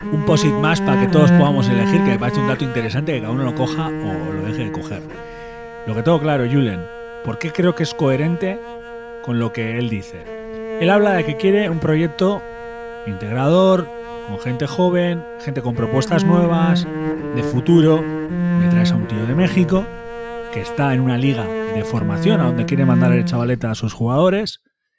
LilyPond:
\new Staff \with { instrumentName = "cello" } { \time 4/4 \tempo 4 = 82 gis4 g8 f8 g4 gis8 ais8 | dis2. ais4~ | ais1~ | ais2 a2 |
ais1~ | ais4. a8 g8 f8 dis8 d8 | dis4 f4 ais,4 ais4~ | ais4 a4 e4 f4 | }